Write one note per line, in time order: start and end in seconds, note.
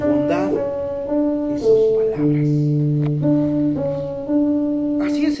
0.00 0.53 D4
0.54 1.07 C#4
1.07 1.61 D4
1.61 2.15 A3
2.15 3.21 D3
3.21 3.75 D4
3.75 4.27 C#4
4.27 5.34 D4